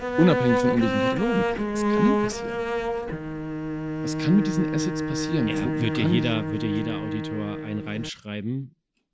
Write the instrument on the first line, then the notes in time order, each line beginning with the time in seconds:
cello
0.00 B3
0.79 C4
1.17 A#3
1.57 G#3
2.30 A#3
3.11 D#3